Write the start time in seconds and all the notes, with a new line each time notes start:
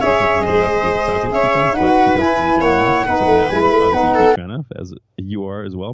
0.00 C#4 G#4 C#5 E5
0.41 C5 D#5
0.48 G#3
1.31 C#4 C#5 E5
1.72 D#4 F#4 B4 F#5
2.17 E4 G#5
2.60 A#3 C#5 F#5
3.05 B3 D#4 B4
3.25 A3
3.48 G#3 E4 G#5
3.61 B5
3.70 A3
3.92 B3 D#4 F#5
4.14 A4